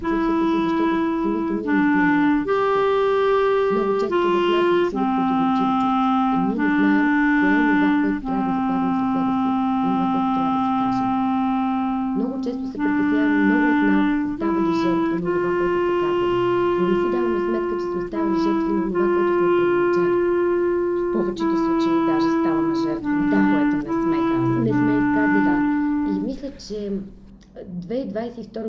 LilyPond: \new Staff \with { instrumentName = "clarinet" } { \time 4/4 \tempo 4 = 73 e'2 d'4 g'4~ | g'4 f'4 c'2 | d'2 c'2~ | c'2.~ c'8 d'8~ |
d'4. e'4 f'4.~ | f'2 e'4 f'4~ | f'2 e'2 | d'4 e'4 d'2 | }